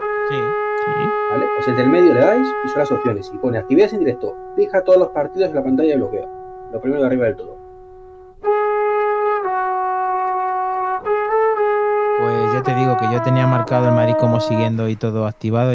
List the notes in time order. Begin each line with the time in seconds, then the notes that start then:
0.00 G#4
3.12 F#4
8.43 G#4
9.43 F#4
11.05 G#4
11.29 A4
11.56 G#4
12.64 F#4
13.14 E4
13.67 D#4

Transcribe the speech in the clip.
Sí. Sí, ¿Vale? Pues el del medio le dais y son las opciones. Y pone actividades en directo. Fija todos los partidos en la pantalla de bloqueo. Lo primero de arriba del todo. Pues ya te digo que yo tenía marcado el Madrid como siguiendo y todo activado